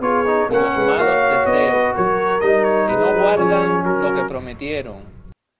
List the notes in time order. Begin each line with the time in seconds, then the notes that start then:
0.00 B3 F4 G#4 C#5
0.26 D#4
0.49 A#3 C#4 A#4 F#5
0.73 G#3 B4
0.97 A#3 F#4 C#5 F5
1.45 B3 D#5
1.71 B4
1.94 F#3 A#4 C#5
2.40 G3 D#4 D#5
2.64 C#5
2.88 G#3 G#4 B4
3.12 F#3
3.36 F3 C#4 C#5
3.83 F#3 F#4 A#4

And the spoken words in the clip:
y los malos deseos, y no guardan lo que prometieron,